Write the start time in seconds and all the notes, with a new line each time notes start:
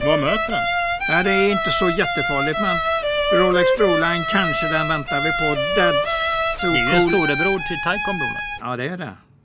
0.00 D5
0.26 E5
0.49 F5
0.99 G5
1.24 F5
1.49 E5
2.01 F5
2.52 E5
3.02 D5
3.52 C5
3.78 D5
4.03 E5
5.07 F5
5.55 D5
6.05 E5
6.58 F5
7.06 G5
7.57 G#5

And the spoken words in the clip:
Vad möter den? Nej, det är inte så jättefarligt. Men Rolex Broline kanske den väntar vi på. Dead so Det är ju en storebror till Taikon Broline. Ja, det är det.